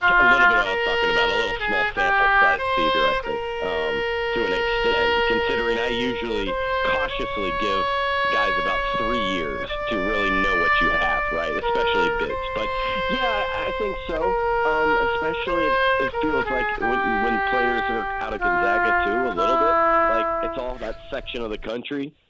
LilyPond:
\new Staff \with { instrumentName = "oboe" } { \time 4/4 \tempo 4 = 93 f'4 ais'4. gis'8 g'4 | c''4 ais'2.~ | ais'2 c''4 cis''4~ | cis''2. d''4~ |
d''2 ais'4 c''4~ | c''2 ais'2 | c''4 ais'8 gis'8 g'2~ | g'8 f'4. e'2 | }